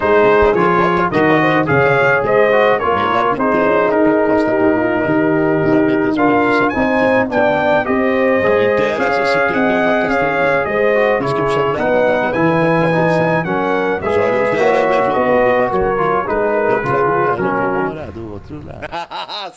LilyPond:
<<
  \new Staff \with { instrumentName = "trumpet" } { \time 4/4 \tempo 4 = 107 c''4 cis''4 dis''4 f''4 | dis''4 cis''4 c''4 ais'4~ | ais'2. f''4 | gis''4 g''4 dis''2 |
f''4 fis''4 f''4 dis''4 | cis''4 fis''4 gis''2 | fis''4 e''2 dis''4 | cis''4 b'2 ais'4 | }
  \new Staff \with { instrumentName = "horn" } { \time 4/4 gis'2 ais'8 c''8 cis''4 | c''4 ais'4 gis'2 | g'8 f'8 g'2 ais'4 | c''4 d''4 c''2 |
cis''4 dis''4 cis''4 c''4 | gis'4 b'2. | ais'4 b'4 cis''4 b'4 | ais'4 gis'8 ais'8 gis'4 fis'4 | }
  \new Staff \with { instrumentName = "trombone" } { \time 4/4 dis'4 f'4 fis'4 gis'4~ | gis'8 fis'8 f'4 dis'2~ | dis'2. f'4 | dis'4 d'4 g'4 gis'4~ |
gis'2.~ gis'8 fis'8 | e'4 dis'4 e'4 dis'4 | cis'4 gis'4 fis'2~ | fis'8 f'8 dis'4 f'4 cis'4 | }
  \new Staff \with { instrumentName = "tuba" } { \time 4/4 gis4 f4 dis4 cis4 | gis4 ais4 c'8 cis'8 dis'4~ | dis'4 dis4 dis'4 d'4 | c'4 b4 c'4 gis4 |
cis'4 c'4 cis'4 gis4 | cis4 b4 e2 | fis4 gis4 ais4 b4 | fis4 gis4 cis4 fis4 | }
>>